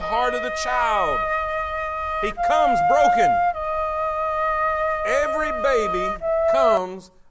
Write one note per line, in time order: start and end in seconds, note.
0.00 2.34 D#5
2.36 3.53 F5
3.53 6.18 D#5
6.20 6.77 E5